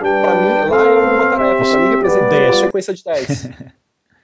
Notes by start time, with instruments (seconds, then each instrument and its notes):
0.00 tuba G3, trombone D4, horn B4, trumpet G5
0.68 tuba A3, trombone C4, horn A4, trumpet F5
1.03 tuba B3
1.35 tuba C4, horn G4, trumpet E5
2.03 tuba G3, trombone B3, trumpet D5
2.38 horn F4